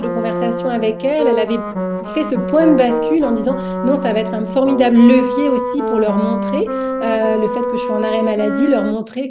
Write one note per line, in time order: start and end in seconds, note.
0.00 1.14 F3
1.17 1.45 A#3
1.45 1.74 G#3
1.74 2.02 F#3
2.03 2.32 G#3
2.33 2.58 F#3
2.58 2.86 F3
2.86 3.15 D#3
3.19 3.47 C#3
3.47 4.62 F#3
4.63 4.92 B2
4.94 5.76 B3
5.76 6.05 A3
6.05 6.63 G3
6.65 7.20 C4
7.20 8.35 B3
8.35 8.93 C#4